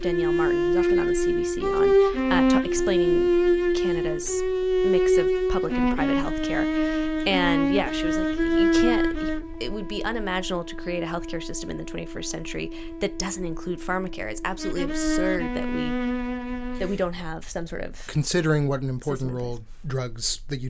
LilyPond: \new Staff \with { instrumentName = "viola" } { \time 4/4 \tempo 4 = 113 f'2. g'4 | c'4 f'2. | fis'2~ fis'8. b8 cis'8 dis'16~ | dis'4.~ dis'16 cis'4 dis'4 e'16~ |
e'4~ e'16 dis'8 e'2~ e'16~ | e'1~ | e'2.~ e'8 dis'16 cis'16 | dis'4 b2. | }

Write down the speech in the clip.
Danielle Martin, who's often on the CBC, on uh, ta explaining Canada's mix of public and private healthcare, and yeah, she was like, you can't. It would be unimaginable to create a healthcare system in the 21st century that doesn't include pharmacare. It's absolutely absurd that we that we don't have some sort of considering what an important role drugs that you